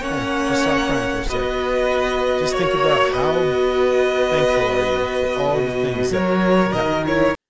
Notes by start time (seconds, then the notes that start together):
0.00 A#3 C#4 C#5 F#5
1.28 B3 F#4 B4 D#5
2.51 A#3 C#5
3.11 B3 B4 D#5
5.48 B2
6.09 F#3 A#4 C#5
6.72 D#3 D#5
7.06 E4 C#5